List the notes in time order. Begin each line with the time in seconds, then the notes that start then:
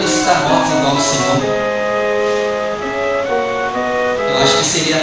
0.00 D#4 F#4 C5 F#5
0.21 C#4 E4 C#5
0.46 C4 D#4 D#5 G#5
0.70 F#5
0.94 C#4 E4 C#5 E5
1.17 F#4
1.39 G#3 G#4 C5 D#5
2.79 C#4 C#5 E5
3.24 A#3 F#4 F#5
3.73 B3 B4 D#5
4.17 G#3 G#4 E5